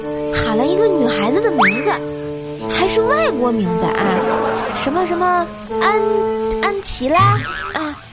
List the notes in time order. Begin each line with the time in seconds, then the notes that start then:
0.00 D3
2.58 A2
3.63 A3
4.67 G#3
5.68 A3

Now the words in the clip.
喊了一个女孩子的名字。还是外国名字啊，什么什么安安琪拉啊，